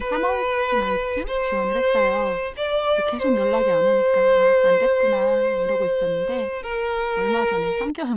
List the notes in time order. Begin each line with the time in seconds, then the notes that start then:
0.00 B4
1.27 C5
2.56 D5
3.18 C5
6.63 A#4